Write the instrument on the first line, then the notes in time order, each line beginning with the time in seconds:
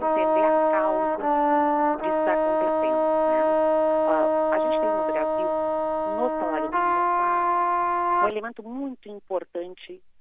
trombone
0.00 D#4
1.19 D4
1.99 D#4
6.72 F4